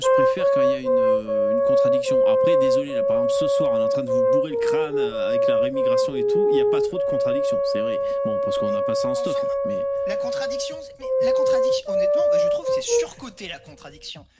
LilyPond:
\new Staff \with { instrumentName = "horn" } { \time 4/4 \tempo 4 = 147 c''4 cis''4 c''4 cis''4~ | cis''4 c''2 cis''4~ | cis''2 c''4 ais'4 | gis'8 cis''4. c''4 gis'4~ |
gis'4 cis''2.~ | cis''1~ | cis''2. c''4~ | c''4 d''2 c''8 ais'8 | }